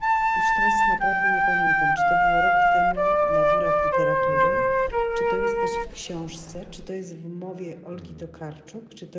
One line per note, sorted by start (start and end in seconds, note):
0.00 0.98 A5
0.99 1.96 G5
1.96 2.94 F5
2.96 3.91 D5
3.91 4.89 C5
4.91 5.89 A#4